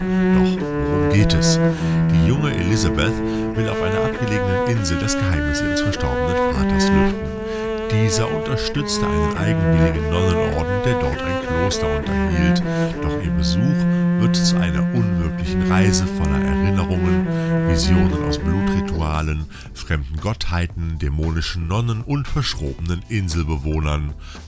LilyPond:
\new Staff \with { instrumentName = "cello" } { \time 4/4 \tempo 4 = 101 fis4 d4 e4 e,4 | a,2 a4 b4 | cis'4 d'4 b4 g4 | a2~ a8. gis4 e16~ |
e8. a4 b4 c'8 b8 a16~ | a16 g8 f8 e8 d8 f4.~ f16~ | f2 fis4 g4~ | g8 fis8 e4 fis8 d8 g4 | }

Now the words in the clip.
Doch worum geht es? Die junge Elizabeth will auf einer abgelegenen Insel das Geheimnis ihres verstorbenen Vaters lüften. Dieser unterstützte einen eigenwilligen Nonnenorden, der dort ein Kloster unterhielt, doch ihr Besuch wird zu einer unwirklichen Reise voller Erinnerungen, Visionen aus Blutritualen, fremden Gottheiten, dämonischen Nonnen und verschrobenen Inselbewohnern.